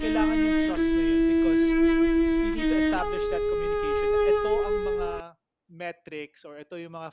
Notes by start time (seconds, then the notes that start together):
0.00 D#4
0.76 E4
2.57 D#4
2.98 G#4